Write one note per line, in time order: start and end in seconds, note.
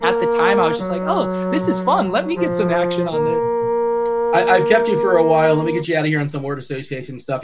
0.00 0.78 A#3
0.78 2.34 F#3
2.35 3.10 F3
3.10 5.83 A#3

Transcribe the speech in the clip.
At the time, I was just like, oh, this is fun. Let me get some action on this. I, have kept you for a while. Let me get you out of here on some word association stuff.